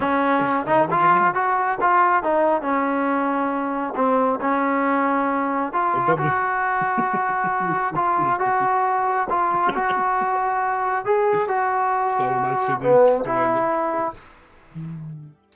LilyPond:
\new Staff \with { instrumentName = "trombone" } { \time 4/4 \tempo 4 = 136 cis'4. dis'8 f'4 fis'4 | f'4 dis'4 cis'2~ | cis'4 c'4 cis'2~ | cis'4 f'4 fis'2~ |
fis'2 f'4 fis'4~ | fis'4 f'4 fis'2~ | fis'4 gis'4 fis'2~ | fis'4 b4 e'2 | }